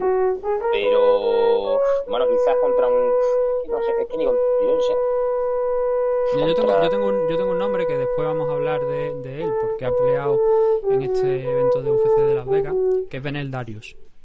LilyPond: \new Staff \with { instrumentName = "horn" } { \time 4/4 \tempo 4 = 147 fis'4 gis'8 ais'8 b'4 ais'4 | cis''4 b'2.~ | b'4 ais'4 b'2~ | b'1~ |
b'1~ | b'2. a'4 | b'4 a'4. g'8 fis'4 | b'4 a'4. g'8 fis'4 | }